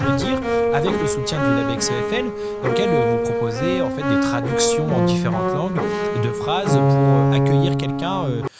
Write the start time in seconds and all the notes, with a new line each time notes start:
0.00 C#4
0.22 C4
0.42 A#3
0.89 G#3
1.35 C#4
1.77 G#3
2.67 A#3
3.55 C4
4.00 C#4
4.48 A#3
4.89 F3
5.33 F#3
5.80 G#3
6.66 C#3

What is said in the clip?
le dire, avec le soutien du LabEx EFL, dans lequel vous proposez en fait des traductions en différentes langues de phrases pour accueillir quelqu'un